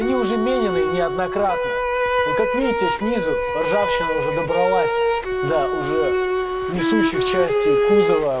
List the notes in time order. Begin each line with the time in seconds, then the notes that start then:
0.00 F#4
1.48 B4
2.60 A#4
3.00 B4
4.47 A#4
5.23 F#4
6.77 E4
7.13 F#4
7.47 G#4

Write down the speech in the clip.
они уже менены неоднократно. Вы как видите, снизу ржавчина уже добралась до уже несущих части кузова.